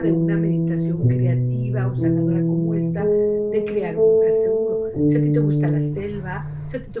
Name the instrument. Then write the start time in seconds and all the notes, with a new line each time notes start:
tuba
0.00 E3
1.01 B2
1.98 E3
2.96 G#3
3.94 A3
4.95 D3